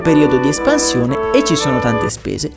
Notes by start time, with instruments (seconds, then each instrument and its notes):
0.00 bassoon B3, trombone D4, clarinet F#4, trumpet D5
0.54 bassoon G#3, trombone B3, clarinet E4
1.06 bassoon A3, trombone E4, clarinet A4, trumpet C#5
1.59 bassoon B3, trombone D4, trumpet D5
1.87 clarinet G#4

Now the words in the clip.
periodo di espansione e ci sono tante spese.